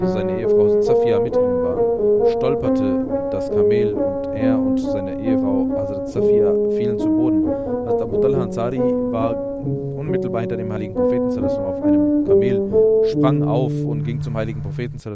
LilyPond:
\new Staff \with { instrumentName = "tuba" } { \time 4/4 \tempo 4 = 137 fis4 gis4 ais4 b4 | ais8 gis8 ais4 c'4 cis'4 | gis4 cis'4 c'4 cis'4 | c'4 cis'4 gis2 |
dis'4 cis'8 b8 ais8 gis8 fis4 | b4 cis'4 cis4 fis4~ | fis4 b4 cis'4 d'4 | g4 a4 d2 | }